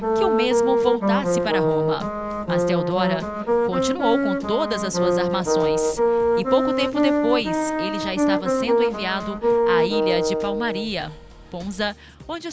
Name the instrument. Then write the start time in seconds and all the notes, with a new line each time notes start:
bassoon
0.00 A3
0.48 A#3
1.01 G3
1.22 F3
1.47 D#3
1.99 G#3
2.46 F3
2.94 F#3
3.20 G#3
3.45 A#3
3.71 C4
3.98 C#4
4.42 G#3
4.92 F3
5.44 D#3
5.96 A#3
6.43 C4
6.92 D4
7.44 D#4
8.15 D4
8.44 C4
8.66 A#3
8.91 G#3
9.41 A#3
9.88 D#3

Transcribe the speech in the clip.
que o mesmo voltasse para Roma. Mas Teodora continuou com todas as suas armações. E pouco tempo depois, ele já estava sendo enviado à ilha de Palmaria, Onde